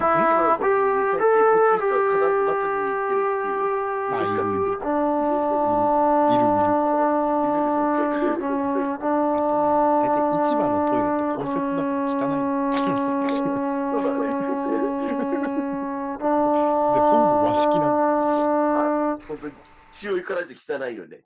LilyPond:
\new Staff \with { instrumentName = "trombone" } { \time 4/4 \tempo 4 = 100 e'4 g'4 a'4 g'4~ | g'1 | d'1~ | d'2 cis'4 d'4~ |
d'2. cis'4~ | cis'1~ | cis'2. d'4~ | d'1 | }